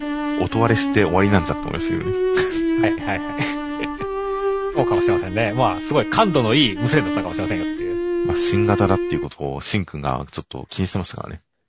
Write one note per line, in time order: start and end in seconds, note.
0.00 0.48 D4
0.49 0.97 C#4
0.97 1.72 D4
1.76 2.01 E4
2.01 2.51 F#4
2.51 2.99 E4
2.99 3.98 D4
3.98 4.73 G4
4.73 5.23 F4
5.26 6.76 D#4
6.76 7.26 D4
7.27 7.76 D#4
7.76 9.25 F4